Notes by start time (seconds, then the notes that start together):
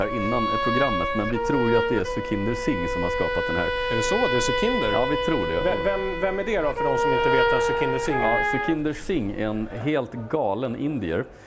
0.00 C#5
1.33 A#4
2.03 B4
6.76 A#4
8.09 G#4